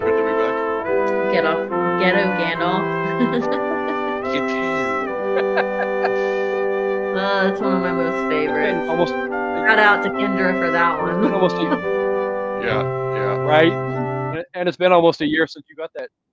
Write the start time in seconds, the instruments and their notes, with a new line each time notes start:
0.00 tuba A3, trombone C4, horn E4, trumpet A4
0.84 tuba G3, trombone B3, trumpet B4
1.68 tuba F3, trombone C4, horn F4, trumpet A4
2.10 trombone D4, trumpet B4
2.53 tuba E3, trombone E4, horn G4, trumpet C5
3.39 tuba B3, trombone D4, trumpet D5
4.21 trombone C4, tuba C4, trumpet E5
5.05 tuba G3, trombone B3, trumpet D5
7.60 tuba C4, trombone C4, trumpet E5
8.44 tuba B3, trombone D4, trumpet G5
8.90 trombone C4
9.28 trombone D4, trumpet F5
10.13 tuba C4, trombone C4, trumpet E5
10.97 tuba F3, horn A4, trumpet D5
11.81 tuba G3, trombone B3, horn G4
12.65 tuba C3, trombone C4, trumpet E5
13.93 trombone D4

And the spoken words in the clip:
Good to be back. Get off ghetto Gandalf. You too. oh, that's one of my most It's favorites. almost Shout out to Kendra for that it's been one. almost a, Yeah. Yeah. right, and, and it's been almost a year since you got that